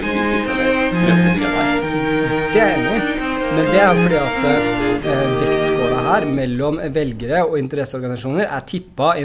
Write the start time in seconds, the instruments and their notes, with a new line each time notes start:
0.00 cello G#3, viola D#4, violin C5 G#5
0.45 cello C4, violin G5
0.91 cello F3, violin G#5
1.35 cello A#3, viola D4, violin A#4 F5
1.81 cello D#3, viola D#4, violin G5
2.74 cello D#4
2.94 cello D4
3.19 cello C4, violin C5
3.40 cello A#3
3.65 cello G#3, violin F5
3.86 cello F3, violin G#4 G5
3.97 violin G#5
4.08 cello A#3, violin A#4 F5
4.33 viola C4
4.55 cello A#2, viola D4
4.77 violin G#4
5.00 cello D#3, viola A#3, violin G4 D#5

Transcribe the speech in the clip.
Greenpeace eller Miljøpartiet De Grønne har. Det er jeg enig i. Men det er fordi at eh, vektskåla her mellom velgere og interesseorganisasjoner er tippa i